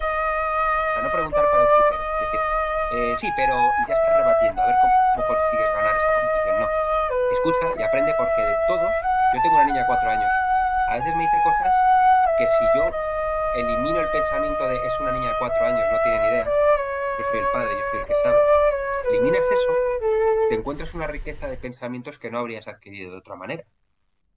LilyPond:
\new Staff \with { instrumentName = "flute" } { \time 4/4 \tempo 4 = 93 dis''2 d''4 dis''4~ | dis''4 gis''4 e''4 fis''4 | dis''2. b'4 | e''2 fis''8 a''8 fis''4~ |
fis''4 gis''4 fis''4 e''4 | dis''1 | e''4. d''8 cis''2 | d''4 cis''8 b'4. a'4 | }